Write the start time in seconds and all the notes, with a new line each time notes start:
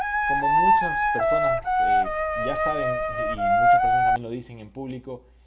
0.00 G#5
0.41 A5
0.81 G#5
1.19 E5
1.64 F#5
2.03 D#5
3.37 F5
3.78 F#5